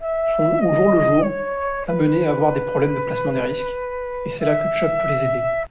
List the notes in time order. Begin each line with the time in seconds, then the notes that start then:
0.00 E5
0.60 D#5
1.22 C#5
1.87 B4
4.39 E5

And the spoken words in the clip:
sont au jour le jour amenés à avoir des problèmes de placement des risques, et c'est là que Chubb peut les aider.